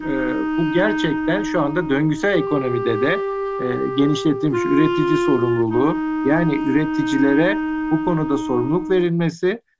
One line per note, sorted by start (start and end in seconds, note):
0.00 2.26 D#4
2.26 4.51 G4
4.51 5.64 F4
5.67 9.06 D#4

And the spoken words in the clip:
E, bu gerçekten şu anda döngüsel ekonomide de e, genişletilmiş üretici sorumluluğu yani üreticilere bu konuda sorumluluk verilmesi,